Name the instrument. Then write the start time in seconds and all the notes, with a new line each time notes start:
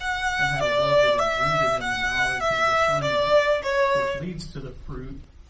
violin
0.00 F#5
0.60 D5
1.19 E5
1.80 F#5
2.40 E5
3.01 D5
3.62 C#5